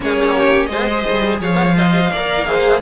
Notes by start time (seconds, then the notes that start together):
0.00 A#3 C#4 G#4 C#5
0.36 G4
0.66 G#3 G#4 C5 D#5
1.10 G3
1.39 F3 C#5 F5
1.76 C5 D#5
2.11 A#3 A#4 D5
2.46 G#4 C5